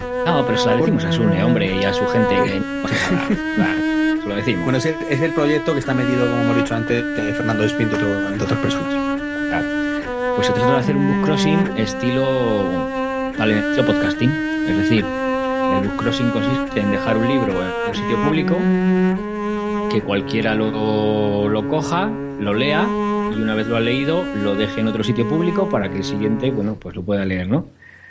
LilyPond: \new Staff \with { instrumentName = "cello" } { \time 4/4 \tempo 4 = 72 b4 e4 b4 cis'4 | dis'4 e'2 cis'4 | d'2 cis'4 d'4 | b4 g4 c'2 |
d'4 dis'4 c'4 cis'4 | c'4 ais8 gis8 fis4 gis4 | cis2. gis4 | cis'2 gis4 cis4 | }